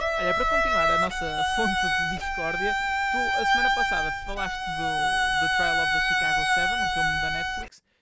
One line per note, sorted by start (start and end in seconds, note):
0.00 1.09 E5
1.10 2.19 F#5
2.20 4.35 G5
4.35 7.63 F#5